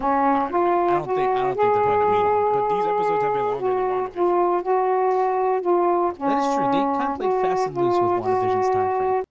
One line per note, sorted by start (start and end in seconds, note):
0.00 0.49 C#4
0.49 1.01 F4
1.03 1.54 F#4
1.54 3.57 G#4
3.57 4.08 F#4
4.13 4.62 F4
4.62 5.61 F#4
5.61 6.12 F4
6.16 7.17 C#4
7.17 7.69 F#4
7.71 8.21 F4
8.21 9.23 F#4